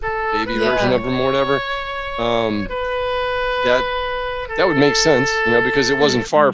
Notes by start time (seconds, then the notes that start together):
0.02 A4
0.46 B4
0.90 C#5
2.69 B4
4.48 A4